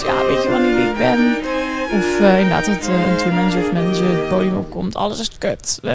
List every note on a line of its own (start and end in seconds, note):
0.00 0.46 C4
0.00 0.47 G4
0.00 0.72 C5
0.00 0.48 D#5
0.46 0.93 D4
0.46 0.93 F4
0.46 0.95 F5
0.72 1.42 A#4
0.95 1.88 D#4
0.95 1.17 D#4
0.95 1.41 G5
1.17 1.40 D4
1.42 1.90 C4
1.42 1.87 C5
1.42 2.37 G#5
1.87 2.36 D4
1.87 2.35 F4
1.87 2.81 A#4
2.36 2.81 D#4
2.36 3.30 D#4
2.36 2.81 G5
2.81 3.28 G#3
2.81 3.29 C5
2.81 3.75 F5
3.29 3.76 A#3
3.29 3.76 D4
3.29 3.53 A#4
3.54 3.75 G#4
3.75 4.71 D#3
3.75 4.70 A#3
3.75 4.69 G4
3.75 4.68 D#5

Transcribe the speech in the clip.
Ja, weet je wel niet wie ik ben? Of eh, inderdaad dat eh, een tourmanager of manager het podium opkomt. Alles is kut.